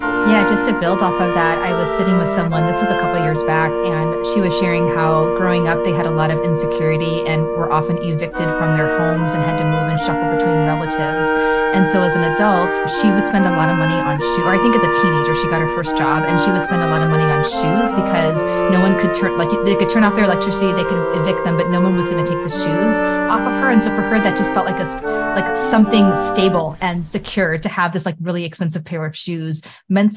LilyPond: <<
  \new Staff \with { instrumentName = "flute" } { \time 4/4 \tempo 4 = 72 ais'4 d''4 e''4 f''4 | d''1~ | d''2 dis''4 f''4~ | f''4 g''2.~ |
g''8 gis''8 ais''2 g''4~ | g''4 f''8 dis''8 d''8 dis''8 d''4~ | d''4 c''2 d''4 | ais'2 a'4 g'4 | }
  \new Staff \with { instrumentName = "oboe" } { \time 4/4 f'4 ais'2 c''4 | ais'1~ | ais'2 fis'4 b'4 | ais'1 |
c''4 d''2 ais'4 | dis''8 d''8 c''8 ais'8 a'4 ais'4~ | ais'2. a'4 | g'2 fis'4 d'4 | }
  \new Staff \with { instrumentName = "clarinet" } { \time 4/4 d'4 f'4 g'4 f'4~ | f'1~ | f'2 dis'2 | d'4 dis'4. f'8 g'8 f'8 |
dis'4 f'2 dis'8 f'8 | g'4 c'4 f'2 | g'2 f'4 d'4~ | d'4 dis'8 c'8 a8 ais16 c'16 ais4 | }
  \new Staff \with { instrumentName = "bassoon" } { \time 4/4 ais,4 ais4 a8 g8 a4 | ais1~ | ais2 b8 ais8 gis4 | ais4 dis2 dis'8 d'8 |
c'4 ais2 dis'8 d'8 | c'8 ais8 a8 g8 f4 ais4 | g4 e4 f4 fis4 | g4 c4 d4 g,4 | }
>>